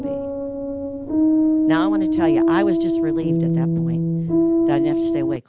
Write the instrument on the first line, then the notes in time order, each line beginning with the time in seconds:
tuba
0.00 C#4
1.09 D#4
2.16 E4
3.21 E3
4.29 E4